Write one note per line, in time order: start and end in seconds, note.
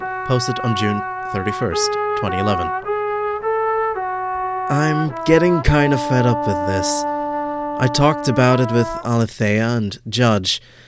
0.00 1.70 F#4
1.71 2.27 G#4
2.27 2.83 F#4
2.84 3.41 G#4
3.41 3.95 A4
3.95 5.08 F#4
5.08 5.65 E4
5.67 8.48 D4
8.48 9.04 E4